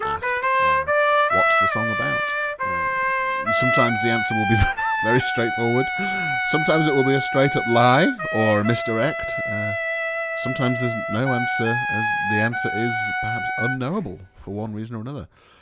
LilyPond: \new Staff \with { instrumentName = "trumpet" } { \time 4/4 \tempo 4 = 139 a'8 b'8 c''4 d''4 e''4 | d''2 c''2 | e''4 fis''4 g''4 a''4 | fis''1~ |
fis''2. dis''4 | e''1~ | e''2 fis''4 gis''4~ | gis''4 fis''2. | }